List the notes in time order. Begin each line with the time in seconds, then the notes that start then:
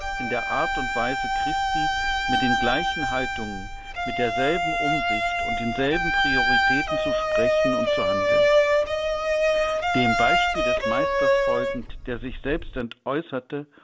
0.00 G5
3.95 F5
5.90 G5
6.87 D#5
7.86 D5
8.87 D#5
9.81 F5
10.54 D#5
10.81 C#5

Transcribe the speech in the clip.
in der Art und Weise Christi mit den gleichen Haltungen, mit derselben Umsicht und denselben Prioritäten zu sprechen und zu handeln. Dem Beispiel des Meisters folgend, der sich selbst entäußerte